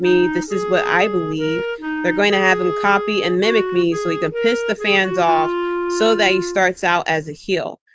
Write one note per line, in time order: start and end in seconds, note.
0.00 0.45 D#4
0.47 1.36 G#4
1.36 1.78 A#4
1.78 2.24 D#4
2.27 3.39 G#4
3.39 3.85 F#4
3.89 4.31 G#4
4.31 4.77 A#4
4.77 5.00 G#4
5.00 5.23 F#4
5.24 6.60 F4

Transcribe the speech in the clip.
me. This is what I believe. They're going to have him copy and mimic me so he can piss the fans off so that he starts out as a heel.